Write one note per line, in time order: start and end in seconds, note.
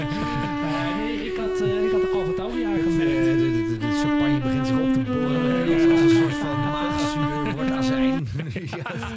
0.00 1.25 D4
1.25 2.51 F#4
2.53 3.79 E4
3.81 4.40 D4
4.40 5.04 C4
5.06 5.66 B3
5.66 6.29 E4
6.29 7.55 D4
7.57 8.19 C4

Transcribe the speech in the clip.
Eh, nee, ik had, eh ik had de Alfa Tauri aangemerkt. eh, de, de, de, de champagne begint zich op te borrelen als, als een soort van maagzuur wordt azijn.